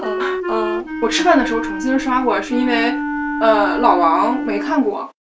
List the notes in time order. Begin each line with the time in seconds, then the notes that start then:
0.00 F#4
0.41 F4
0.83 D#4
2.47 D4